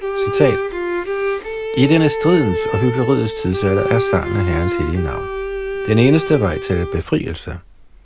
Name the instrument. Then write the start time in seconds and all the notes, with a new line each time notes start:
violin
0.00 G4
0.71 F4
1.05 G4
1.43 A4
3.51 G4
4.23 F4
4.95 G4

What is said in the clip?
Citat. I denne stridens og hyggeleriets tidsalder er sangen af Herrens hellige navn den eneste vej til befrielse.